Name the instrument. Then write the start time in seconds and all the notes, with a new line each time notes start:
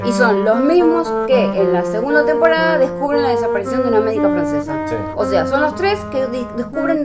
bassoon
0.00 G3
0.50 C4
0.78 A#3
1.03 A3
1.30 G3
1.55 F3
2.06 A#3
2.55 F3
3.10 A#3
3.63 C4
4.14 D4
4.65 D#4
5.18 C4
5.69 G#3
6.71 C#4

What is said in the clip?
Y son los mismos que en la segunda temporada descubren la desaparición de una médica francesa. Sí. O sea, son los tres que descubren